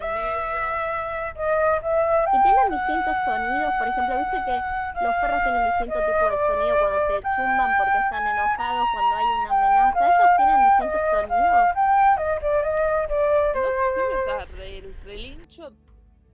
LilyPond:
\new Staff \with { instrumentName = "flute" } { \time 4/4 \tempo 4 = 133 e''2. dis''4 | e''4 g''4 fis''2~ | fis''2. f''4~ | f''4 dis''4 d''2 |
g''2 gis''4 ais''4~ | ais''4 g''4 f''4 g''4 | dis''4 f''4 g''4 dis''8 d''8 | dis''4 d''4 c''2 | }